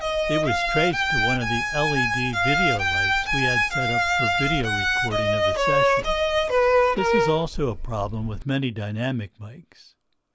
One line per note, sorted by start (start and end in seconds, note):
0.00 0.46 D#5
0.46 0.92 F5
0.92 1.38 G5
1.40 2.32 G#5
2.32 2.78 F5
2.78 3.25 G5
3.26 3.70 G#5
3.70 4.62 F5
4.64 5.10 F#5
5.11 5.56 D#5
5.56 6.02 C#5
6.04 6.49 D#5
6.49 6.95 B4
6.96 7.42 A#4